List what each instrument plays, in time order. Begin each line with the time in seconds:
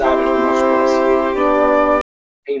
0.00 bassoon C4, horn E4, violin G4, flute C5
1.34 bassoon B3, horn D4, flute D5